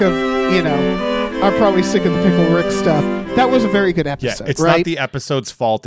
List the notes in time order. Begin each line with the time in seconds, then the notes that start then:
0.00 C4 G4 E5
0.65 F#3 A4 D5
0.97 G#3 B3 B4
1.30 A3 C4 E4 C5
1.65 G3 D5
1.97 F3 A4
2.58 G3 B3 G4
2.93 F4
3.24 C3 G3 E4 C5